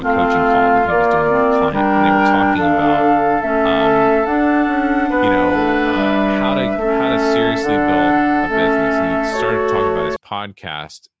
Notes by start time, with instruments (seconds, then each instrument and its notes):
0.00 bassoon A3, clarinet C4, oboe F4, flute F5
0.87 bassoon A#3, clarinet A#3, flute D5
1.29 clarinet C4
1.71 bassoon G3, clarinet D4, oboe A#4, flute G5
2.56 bassoon D3, oboe A4, flute F5
3.41 bassoon A3, clarinet C#4, flute E5
4.25 bassoon D4, clarinet D4, flute F#5
4.67 bassoon C#4
5.09 bassoon B3, oboe B4
5.52 bassoon A3
5.94 bassoon G3, flute E5
6.76 bassoon A3, clarinet C#4, oboe A4
7.62 bassoon D3, clarinet D4, flute F#5
8.48 bassoon A3, clarinet C#4, flute E5
9.33 clarinet F#4, flute C#5